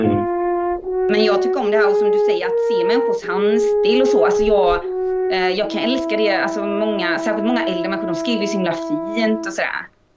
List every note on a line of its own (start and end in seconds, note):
0.01 0.81 F4
0.82 1.59 F#4
1.59 2.39 G#4
2.41 3.21 A#4
3.22 4.81 G#4
4.81 5.59 F#4
5.59 9.59 E4